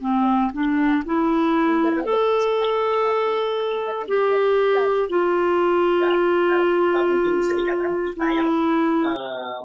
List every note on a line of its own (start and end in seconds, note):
0.00 0.51 C4
0.52 1.03 D4
1.05 2.03 E4
2.03 4.06 A4
4.07 5.09 G4
5.09 8.14 F4
8.16 9.16 E4